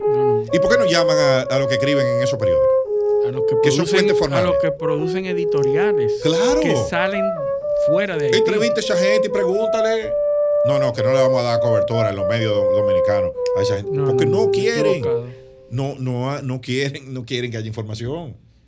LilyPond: \new Staff \with { instrumentName = "horn" } { \time 4/4 \tempo 4 = 126 gis'4 cis''4 c''4 cis''4~ | cis''4 c''4 gis'4 a'4 | gis'4 cis''4 b'8 fis'8 gis'4~ | gis'4 b'4 cis''8 d''8 e''8 cis''8 |
d''4 a'4 d''8 c''4 b'8 | e''4 d''2 c''4 | d''4 e''8 d''8 c''2 | b'4 g'2 c''8 ais'8 | }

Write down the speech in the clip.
No, no. ¿Y por qué no llaman a, a los que escriben en esos periódicos? A los que que son producen, a los que producen editoriales. Claro. Que salen fuera de ahí. Entrevista a esa gente y pregúntale. No, no, que no le vamos a dar cobertura en los medios do- dominicanos a esa gente. porque no, quieren. No, no, no quieren, no quieren que haya información.